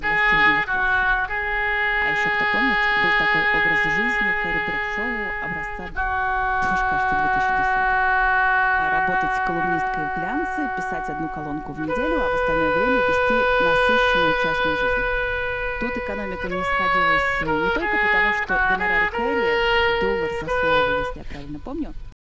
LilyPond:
\new Staff \with { instrumentName = "oboe" } { \time 4/4 \tempo 4 = 91 gis'4 fis'4 gis'2~ | gis'1~ | gis'4 fis'2.~ | fis'1~ |
fis'2 b'2~ | b'1~ | b'4 cis''4. ais'8 gis'4 | fis'8 gis'8 ais'2 b'4 | }